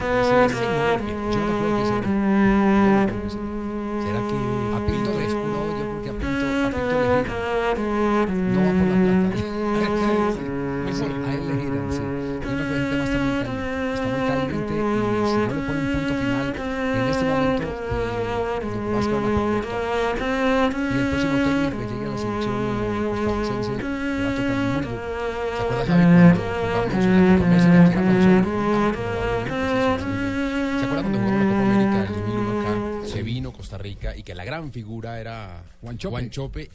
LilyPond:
\new Staff \with { instrumentName = "cello" } { \time 4/4 \tempo 4 = 58 b8 ais8 gis4 g4 gis4~ | gis2 cis'8 b8 ais8 gis8 | fis4 gis4 cis2 | cis'4 c'4 gis4 cis'4 |
c'4 ais4 gis4 ais8 c'8 | cis'4 gis2 cis'4 | ais4 f8 ais8 fis8 f8 fis8 gis8 | ais8 c'8 cis'4 g4 gis4 | }